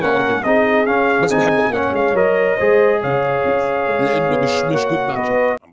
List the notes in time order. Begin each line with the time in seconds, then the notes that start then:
0.00 A#3 C#4 A#4 F#5
0.43 C4 D#4 G#4 D#5
0.86 C#4 F5
1.30 C4 D#4 G#5
1.70 A#3 C#4 C#5 F#5
1.92 G#3 F5
2.13 F#3 A#4 D#5
2.56 G#3 G#4 C5
3.01 C#3 C#5 F5
3.44 C#4
3.87 G#3
4.28 B3
4.70 A#3 F#4 F#5
5.14 B3 B4 D#5